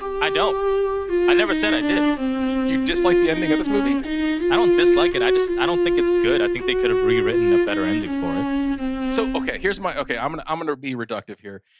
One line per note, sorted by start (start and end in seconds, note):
0.00 1.09 G4
1.09 1.45 F4
1.45 1.81 D#4
1.81 2.17 D4
2.17 2.90 C4
2.93 3.29 F4
3.31 3.64 D#4
3.64 4.00 C#4
4.04 4.40 D#4
4.40 5.12 F4
5.12 5.47 F#4
5.47 6.57 F4
6.60 7.31 F#4
7.31 7.67 F4
7.67 8.04 D#4
8.06 8.77 C#4
8.77 9.51 C4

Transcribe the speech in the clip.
I don't. I never said I did. You dislike the ending of this movie? I don't dislike it. I just I don't think it's good. I think they could have rewritten a better ending for it. So okay, here's my okay. I'm gonna I'm gonna be reductive here.